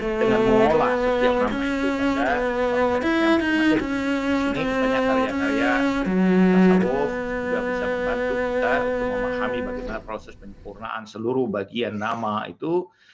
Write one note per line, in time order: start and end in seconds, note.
0.00 0.70 A3
0.70 1.46 B3
1.51 2.26 C#4
2.26 3.02 B3
3.02 3.40 E4
3.40 3.78 D#4
3.79 4.55 C#4
4.55 5.30 C4
5.30 6.05 C#4
6.05 6.81 F#3
6.83 9.87 B3